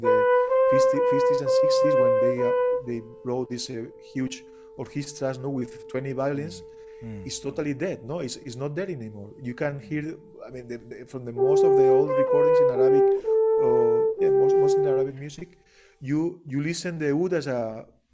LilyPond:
\new Staff \with { instrumentName = "horn" } { \time 4/4 \tempo 4 = 127 b'4 c''4 b'4 c''4~ | c''4 b'4 a'2~ | a'1~ | a'1~ |
a'1~ | a'1 | g'4. c''8 b'4 g'4 | a'2 g'2 | }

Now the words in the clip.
the 50, 50s and 60s when they uh, they brought this uh, huge orchestras no, with 20 violins. Mm. It's totally dead. No, it's, it's not there anymore. You can hear, I mean, the, the, from the most of the old recordings in Arabic, uh, yeah, most, most in Arabic music, you you listen the oud as a